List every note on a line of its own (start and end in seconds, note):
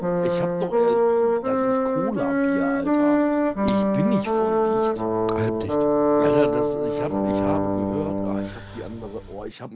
0.00 0.70 F3
0.70 1.41 A#3
1.41 2.12 C4
2.14 2.84 C#4
2.84 3.55 D4
3.55 4.24 G3
4.24 4.94 A3
4.94 5.65 A2
5.66 7.07 D3
7.08 8.50 G2